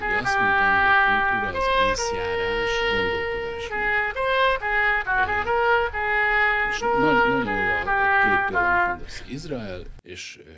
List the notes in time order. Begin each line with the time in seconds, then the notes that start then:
0.00 G#4
0.24 G4
1.53 C5
1.97 A#4
3.70 G#4
4.15 C5
4.60 G#4
5.06 F#4
5.26 G#4
5.45 A#4
5.93 G#4
6.80 A#4
7.45 G#4
7.85 G4
8.53 F4